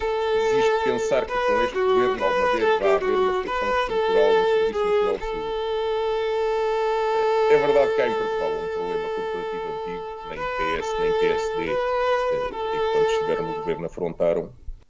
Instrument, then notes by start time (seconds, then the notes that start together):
violin
0.00 A4
1.28 B4
1.74 F#4
2.18 B4
2.59 A4
2.81 G4
3.01 F#4
3.46 B4
3.89 A4
4.72 G#4
5.20 A4
10.35 B4
10.80 A4
11.66 B4
12.51 A4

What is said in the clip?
desisto de pensar que com este governo alguma vez vai haver uma solução estrutural no Serviço Nacional de Saúde. É verdade que há em Portugal um problema corporativo antigo, nem PS nem PSD, uh, enquanto estiveram no governo, afrontaram,